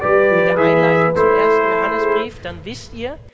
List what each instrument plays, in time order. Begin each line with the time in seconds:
0.00 tuba G3, trombone G4, horn B4, trumpet D5
0.30 tuba F3
0.55 tuba E3, trombone G#4, trumpet E5
1.14 tuba A3, trombone E4, trumpet C5
1.42 horn A4
1.97 horn G#4